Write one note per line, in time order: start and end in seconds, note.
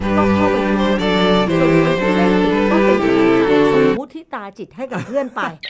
0.00 0.47 G2
0.00 1.46 D4
0.00 0.99 G4
0.00 0.76 B4
0.47 0.97 G3
0.76 0.98 C5
0.98 1.47 F#3
0.98 1.48 A4
0.98 1.47 D5
1.46 1.97 E3
1.46 1.95 E4
1.46 1.98 G4
1.46 2.46 C5
1.97 2.46 F#3
1.97 2.70 D4
1.97 2.71 A4
2.50 2.98 G3
2.50 3.00 B4
2.70 2.82 E4
2.70 3.45 G4
2.87 2.99 F4
2.98 3.45 C3
2.98 3.48 E4
2.98 3.97 A4
3.45 3.95 D3
3.45 3.71 D4
3.45 3.96 F#4
3.71 3.95 C4